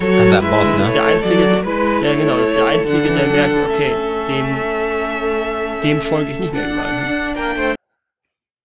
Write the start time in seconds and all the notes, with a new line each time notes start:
0.00 F#3 F#4 A4 C#5
0.39 G#3 E4 B4 E5
0.81 A3 C#5
1.05 A4
1.21 F#3 F#4 D5
1.63 G#3 E4 B4
2.01 A3 A4 C#5
2.83 D3 D4 F#5
3.06 E3
3.28 F#3
3.48 D3
3.65 A3 C#4 E5
6.53 D4 F#5
7.34 A#3 A#4 G5
7.55 A3 C5